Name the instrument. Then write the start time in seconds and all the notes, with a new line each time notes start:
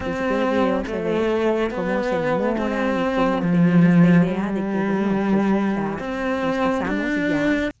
cello
0.00 C4
0.86 A3
1.70 B3
2.57 C4
3.42 F3
4.27 G3
5.98 C4
6.87 D4